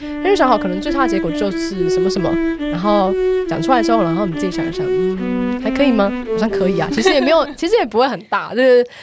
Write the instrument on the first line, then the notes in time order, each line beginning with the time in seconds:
viola
0.00 D4
0.86 E4
1.27 D4
1.50 E4
1.72 F#4
2.16 E4
2.58 D4
2.82 E4
3.04 F#4
3.45 E4
4.32 D4
4.52 E4
4.72 F#4
5.19 B3
5.60 C4
6.05 B3
6.26 A3
6.49 G3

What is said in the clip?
先去想好，可能最差的结果就是什么什么，然后讲出来之后，然后你自己想一想，嗯，还可以吗？好像可以啊，其实也没有， 其实也不会很大，就是